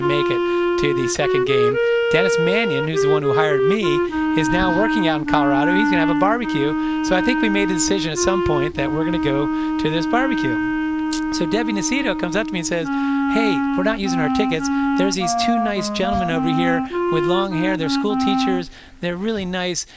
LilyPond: \new Staff \with { instrumentName = "clarinet" } { \time 4/4 \tempo 4 = 103 f'2 fis'8 gis'8 ais'4~ | ais'4 g'8 gis'8 g'8 f'8 dis'4~ | dis'4 d'2 dis'4~ | dis'2 f'4 dis'4~ |
dis'1~ | dis'2 cis'2 | c'4 cis'4 ais4 gis8 ais8 | c'4 f'4 dis'8 cis'8 c'4 | }